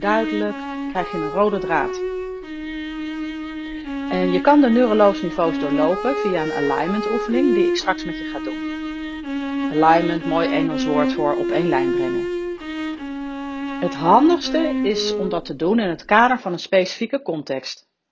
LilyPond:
\new Staff \with { instrumentName = "viola" } { \time 4/4 \tempo 4 = 125 dis'4 cis'4 gis'4 fis'4~ | fis'4 dis'2. | cis'4~ cis'16 dis'2 cis'8.~ | cis'16 gis'4 ais'4 gis'4 f'8.~ |
f'16 dis'2. cis'8.~ | cis'16 dis'4 cis'4 c'4 f'8.~ | f'2~ f'16 dis'8. cis'4~ | cis'2 c'4 gis4 | }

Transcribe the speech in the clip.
duidelijk, krijg je een rode draad. En je kan de neurologische niveaus doorlopen via een alignment oefening die ik straks met je ga doen. Alignment, mooi Engels woord voor op één lijn brengen. Het handigste is om dat te doen in het kader van een specifieke context.